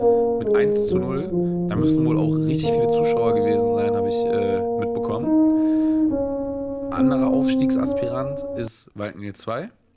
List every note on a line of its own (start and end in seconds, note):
0.00 0.43 A#3
0.43 0.87 G#3
0.90 1.30 F#3
1.30 1.74 F3
1.75 2.62 D#3
2.63 5.22 A#3
5.22 6.09 D#4
6.09 6.96 C#4
6.96 7.83 C4
7.83 8.68 C#4